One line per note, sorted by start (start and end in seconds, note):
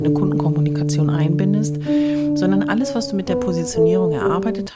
0.00 1.85 D3
1.85 2.79 D4
2.79 3.26 C#4
3.26 3.73 B3
3.74 4.20 A3
4.20 4.67 G3